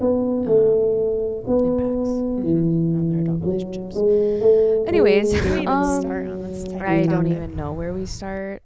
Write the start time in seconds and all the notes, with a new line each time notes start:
0.00 B3
0.46 A3
1.47 B3
2.42 E3
3.44 F#3
3.94 G#3
4.39 A3
4.90 G#3
5.42 F#3
6.86 E3